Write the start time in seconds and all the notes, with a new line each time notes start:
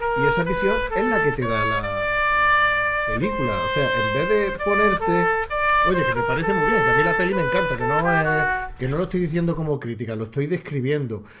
0.00 A#4
0.45 B4
0.90 A4
1.41 C#5
1.82 D5
3.21 C5
4.58 D5
5.00 A4
5.50 D5
5.93 C5
6.15 A#4
6.42 A4
7.31 B4
7.79 A4
8.04 G4
8.24 F#4